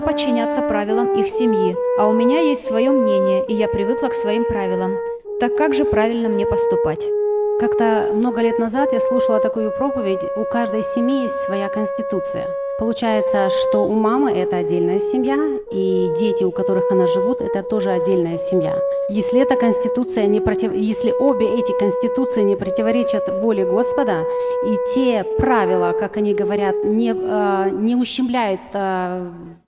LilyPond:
\new Staff \with { instrumentName = "horn" } { \time 4/4 \tempo 4 = 69 d'4 g'8 a'8 b'4 c''4 | ais'2 gis'4 ais'4 | gis'4. ais'8 c''4 cis''4~ | cis''2. c''4 |
gis'2 ais'4 b'4 | ais'16 b'8. cis''4 b'4 fis'4 | b'2 cis''4 b'4~ | b'4 a'4 gis'4 fis'4 | }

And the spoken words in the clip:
подчиняться правилам их семьи, а у меня есть свое мнение, и я привыкла к своим правилам. Так как же правильно мне поступать? Как-то много лет назад я слушала такую проповедь «У каждой семьи есть своя конституция». Получается, что у мамы это отдельная семья, и дети, у которых она живут, это тоже отдельная семья. Если эта конституция не против... если обе эти конституции не противоречат воле Господа, и те правила, как они говорят, не, э, не ущемляют э,